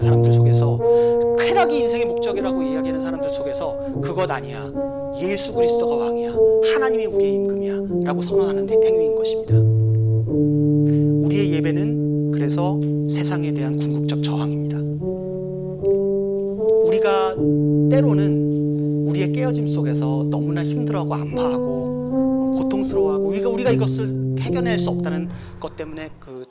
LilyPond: \new Staff \with { instrumentName = "tuba" } { \time 4/4 \tempo 4 = 76 ais,4 ais2 c'4 | cis'4 cis4 cis'4 ais4 | a4 g4 f8 g8 a4 | a,4 d2.~ |
d2. fis4 | g4 a4 d2~ | d2. b4 | c'4 g4 c4 f4 | }